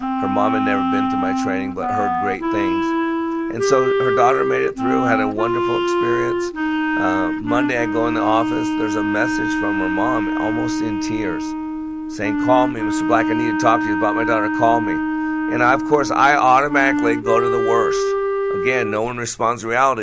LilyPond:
\new Staff \with { instrumentName = "clarinet" } { \time 4/4 \tempo 4 = 101 c'2. b4 | e'2 g'2 | c'4 f'2 dis'4~ | dis'8 d'8 dis'2.~ |
dis'1~ | dis'8 d'4 dis'2~ dis'8~ | dis'1 | d'4 g'2. | }